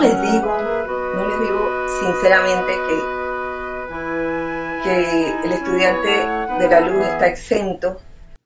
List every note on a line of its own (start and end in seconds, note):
0.00 0.43 F#3
0.00 0.44 C#4
0.00 0.41 A#4
0.00 0.44 F#5
0.41 0.63 G#3
0.41 0.84 G#4
0.41 5.59 B4
0.41 0.87 E5
0.63 0.85 A#3
0.84 3.88 B3
0.84 3.87 F#4
0.84 3.87 D#5
3.87 4.75 E3
3.87 6.47 E4
3.87 6.03 G#5
4.78 5.18 E4
5.18 5.60 D#4
5.60 5.81 C#4
5.60 6.48 C#5
5.82 6.04 B3
6.04 6.47 A3
6.04 6.89 F#5
6.47 6.90 B3
6.47 6.90 D#4
6.47 6.69 B4
6.70 6.88 A4
6.88 7.35 E3
6.88 7.36 B3
6.88 7.32 G#4
6.88 7.32 E5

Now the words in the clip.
les digo, no les digo sinceramente que, que el estudiante de la luz está exento